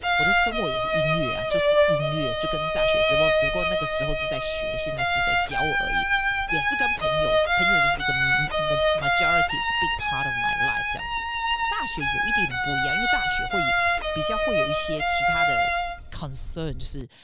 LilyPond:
\new Staff \with { instrumentName = "violin" } { \time 4/4 \tempo 4 = 120 f''4 dis''2 d''4 | dis''1~ | dis''2 f''4 g''4~ | g''4 gis''4 dis''4 f''4 |
fis''4 dis''4 f''4 ais''4 | gis''2 ais''2 | gis''4 fis''2 f''4 | dis''2 f''2 | }